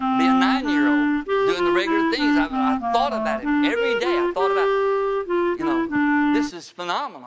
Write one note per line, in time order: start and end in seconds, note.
0.00 0.62 C4
0.62 1.23 D4
1.26 1.55 G4
1.55 1.83 F4
1.83 2.14 E4
2.16 2.47 D4
2.49 2.79 C4
2.79 3.08 A#3
3.08 3.39 A3
3.42 3.72 D4
3.72 4.02 A#4
4.02 4.33 F4
4.36 5.26 G4
5.26 5.57 F4
5.58 5.88 E4
5.88 6.49 D4